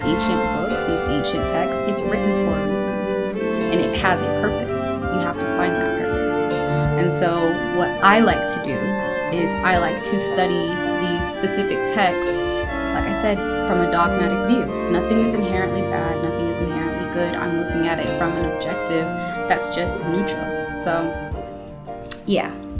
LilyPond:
<<
  \new Staff \with { instrumentName = "clarinet" } { \time 4/4 \tempo 4 = 90 f''2 e''4 d''4~ | d''4 c''4 d''4 e''8 f''8 | g''4 f''2 a''4 | g''4 a''4 ais''2 |
a''4 g''4 a''2 | f''2 dis''4 d''4~ | d''4 g''2. | f''2 g''2 | }
  \new Staff \with { instrumentName = "violin" } { \time 4/4 c''4 d''4. c''4. | b'4 a'4 g'2 | a'2. d''4~ | d''4 c''4 ais'8 c''8 d''4~ |
d''4. c''4 d''8 e''4 | d''2 c''4 ais'4~ | ais'2. c''4~ | c''4 ais'2. | }
  \new Staff \with { instrumentName = "horn" } { \time 4/4 a'4 g'2.~ | g'4 e'4 d'4 c'8 d'8 | e'4 d'2 f'4 | d'2. g'4 |
f'4 g'4 f'4 e'4 | a'4 ais'4 f'2~ | f'4 dis'2.~ | dis'4 d'4 dis'4 d'4 | }
  \new Staff \with { instrumentName = "double bass" } { \time 4/4 a4 b4 c'4 g4~ | g4 a4 b4 c'4 | cis'4 d'4 d4 d'4 | ais4 g8 fis8 g8 a8 ais8 c'8 |
d'4 e'4 f'4 cis'4 | d'4 g4 a4 ais4~ | ais4 dis'4. d'8 c'8 ais8 | gis8 f8 ais4 dis2 | }
>>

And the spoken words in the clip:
ancient books, these ancient texts, it's written for a reason. And it has a purpose. You have to find that purpose. And so what I like to do is I like to study these specific texts like I said, from a dogmatic view. Nothing is inherently bad, nothing is inherently good. I'm looking at it from an objective that's just neutral. So, yeah.